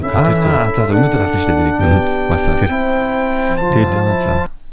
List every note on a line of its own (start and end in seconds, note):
0.00 0.90 C#4
0.00 0.90 E4
0.00 1.80 A4
0.00 0.91 E5
0.90 1.79 D4
0.90 2.68 D4
0.90 1.79 F#5
1.79 2.68 B3
1.79 2.71 G4
1.79 3.57 G5
2.68 3.58 C4
2.68 3.58 E4
2.68 4.46 C5
3.57 4.46 F3
3.57 4.04 F4
3.57 4.46 A5
4.04 4.46 E4